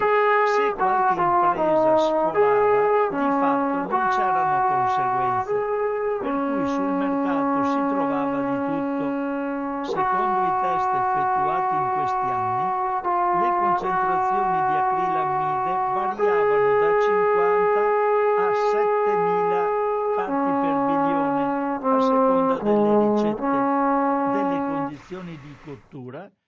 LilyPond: \new Staff \with { instrumentName = "trombone" } { \time 4/4 \tempo 4 = 77 gis'4 fis'8 f'8 dis'4 gis'4 | cis'4 fis'2 gis'4 | cis'1~ | cis'8. fis'2.~ fis'16~ |
fis'8. f'4 fis'2~ fis'16~ | fis'8. gis'2.~ gis'16~ | gis'2 cis'2 | c'4 gis4 cis'2 | }